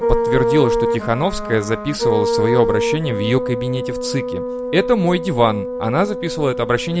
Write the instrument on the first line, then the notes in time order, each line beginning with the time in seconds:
bassoon
0.00 A#3
0.98 G#3
1.99 A#3
2.98 B3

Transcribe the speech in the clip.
подтвердила, что Тихановская записывала свое обращение в ее кабинете в ЦИКе. Это мой диван. Она записывала это обращение